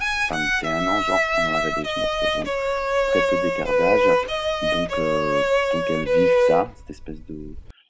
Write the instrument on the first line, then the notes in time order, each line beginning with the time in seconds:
violin
0.00 G#5
0.33 F#5
0.63 E5
1.83 D#5
2.45 C#5
3.64 B4
4.28 D#5
4.88 C#5
6.05 B4